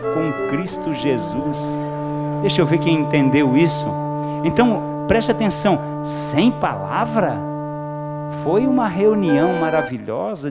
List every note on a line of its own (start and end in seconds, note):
0.00 0.33 A3
0.00 0.66 C#4
0.00 9.23 A4
0.00 0.66 E5
0.36 0.69 G3
0.66 1.00 F#3
0.66 9.89 D4
0.66 9.23 F#5
1.00 1.33 E3
1.34 8.59 D3
8.59 9.25 D4
9.23 9.89 B3
9.23 9.89 B4
9.23 9.89 G5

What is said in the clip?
com Cristo Jesus. Deixa eu ver quem entendeu isso. Então, preste atenção: sem palavra, foi uma reunião maravilhosa